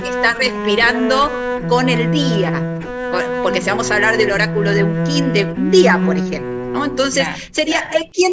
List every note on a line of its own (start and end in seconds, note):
0.00 0.30 B3
0.31 0.41 A#3
0.41 0.81 G#3
0.83 1.23 A3
1.25 1.61 B3
1.61 2.81 E3
2.84 3.62 B3
3.62 4.32 B2
4.35 5.55 E3
5.55 6.32 F#3
6.32 7.12 B2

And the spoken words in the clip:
que está respirando con el día, porque si vamos a hablar del oráculo de un kin de un día, por ejemplo. Entonces, sería, ¿en quién